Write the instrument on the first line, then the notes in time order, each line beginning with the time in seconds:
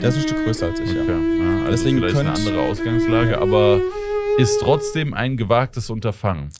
viola
0.00 D#4
0.58 E4
2.19 D#4
2.78 E4
3.35 F#4
3.90 G#4